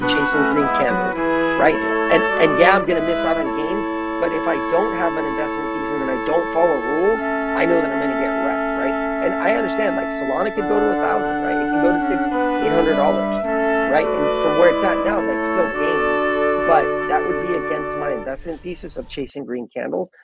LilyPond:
<<
  \new Staff \with { instrumentName = "flute" } { \time 4/4 \tempo 4 = 105 b'2. cis''4 | d''4 e''4 cis''2~ | cis''1~ | cis''8 e''2.~ e''8~ |
e''2~ e''8 fis''4.~ | fis''2~ fis''8 e''4.~ | e''8 d''2 cis''4 d''8~ | d''1 | }
  \new Staff \with { instrumentName = "oboe" } { \time 4/4 fis'4 e'8 fis'8 gis'4 a'4~ | a'4 b'4 a'2~ | a'1~ | a'1~ |
a'1~ | a'4. b'2 a'8~ | a'8 b'2 a'4.~ | a'1 | }
  \new Staff \with { instrumentName = "clarinet" } { \time 4/4 d'8 cis'8 b4 e'2 | fis'4 e'2.~ | e'1~ | e'8 cis'2.~ cis'8~ |
cis'2~ cis'8 d'4.~ | d'2.~ d'8 cis'8~ | cis'8 fis'4 e'2 fis'8~ | fis'1 | }
  \new Staff \with { instrumentName = "bassoon" } { \time 4/4 b8 a8 gis8 fis8 e4 a4 | gis8 fis8 gis4 a2~ | a1~ | a1~ |
a2~ a8 d4.~ | d8 d'8 cis'8 b8 a8 g4 a8~ | a4. gis4 a4 d8~ | d1 | }
>>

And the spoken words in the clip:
mm. chasing green candles right yeah. and and yeah i'm going to miss out on gains but if i don't have an investment thesis and i don't follow rules i know that i'm going to get wrecked right and i understand like solana could go to a thousand right it can go to six $800, right? And from where it's at now, that's still gains, but that would be against my investment thesis of chasing green candles.